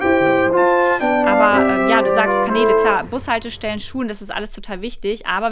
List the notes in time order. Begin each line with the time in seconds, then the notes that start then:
0.00 E4 G4 C5 G5
0.52 F4 A5
1.00 B3 D4 D5 G5
1.25 F5
1.52 C4 G4 E5
1.75 C5
2.01 G3 D5
2.25 F4 B4
2.49 A3 E4 A4 C5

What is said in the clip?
Ja. für mich. Aber ähm, ja, du sagst Kanäle, klar, Bushaltestellen, Schulen, das ist alles total wichtig, aber